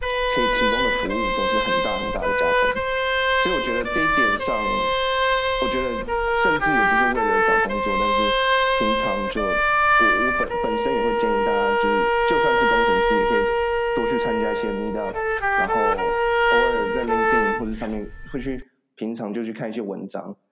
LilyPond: \new Staff \with { instrumentName = "oboe" } { \time 4/4 \tempo 4 = 109 b'2 c''2 | b'4 c''2 d''4 | c''2. ais'4 | g'4 a'4 c''2~ |
c''4 d''2 ais'4~ | ais'1~ | ais'2.~ ais'8 a'8 | g'8 a'8 ais'2 a'4 | }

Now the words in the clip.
可以提供的服务，都是很大很大的加分。所以我觉得这一点上，我觉得甚至也不是为了找工作，但是平常就我我本本身也会建议大家，就是就算是工程师，也可以 多去参加一些 meet up，然后偶尔在 LinkedIn 或者上面会去平常就去看一些文章，